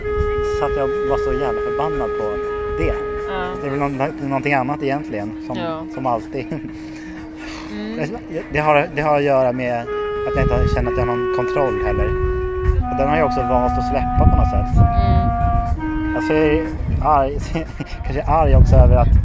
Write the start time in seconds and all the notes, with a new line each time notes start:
0.00 G#4
3.94 D#4
9.83 G#4
10.81 F#4
12.77 B3
14.74 A#3
15.76 D#4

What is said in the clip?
Så att jag var så jävla förbannad på det. Ja. Det är väl någon, någonting annat egentligen, som, Ja. som alltid. Mm. Det har, det har att göra med att jag inte känner att jag har någon kontroll heller. Och den har jag också valt att släppa på något sätt. Mm. Alltså jag är arg, kanske arg också över att